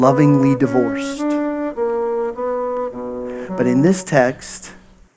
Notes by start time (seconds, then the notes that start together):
0.00 B3
0.59 C#4
1.17 D4
1.75 A#3
2.34 B3
2.90 B2
3.47 F#3